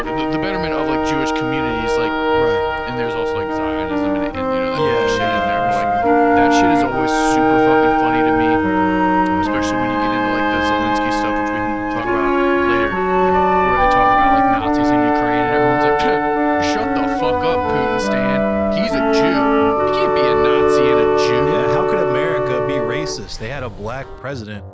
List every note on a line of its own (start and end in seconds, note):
0.00 6.00 D#4
0.00 1.74 D#4
0.00 4.33 A#4
0.00 5.16 G5
1.75 3.47 D#3
3.47 3.88 D#4
3.88 4.31 D4
4.33 4.76 C4
4.33 6.05 C5
4.76 5.19 A#3
5.18 6.01 G#3
5.18 6.89 F5
6.01 6.86 A#3
6.01 6.88 D4
6.01 9.45 A#4
6.89 8.61 D#3
6.89 12.04 D#4
6.89 8.61 G5
8.62 9.43 F#3
8.62 9.46 A#5
9.43 12.01 G#3
9.43 12.02 C5
9.43 12.89 G#5
12.04 12.90 C#4
12.04 12.89 F4
12.04 13.32 C#5
12.90 13.74 F#3
12.90 13.77 F#4
12.90 13.76 A5
13.32 14.60 D5
13.74 14.16 B3
13.74 18.89 D4
13.74 14.59 G5
14.17 14.60 C#4
14.59 15.46 D4
14.59 17.17 A4
14.59 18.02 F#5
15.46 16.32 D3
16.34 16.76 D4
16.76 17.19 C#4
17.18 17.62 B3
17.18 18.89 B4
17.62 18.01 A3
18.01 18.86 G3
18.01 19.32 E5
18.89 19.74 A3
18.89 19.75 C#4
18.89 23.17 A4
19.32 23.17 D5
19.74 23.17 D3
19.74 23.18 F#4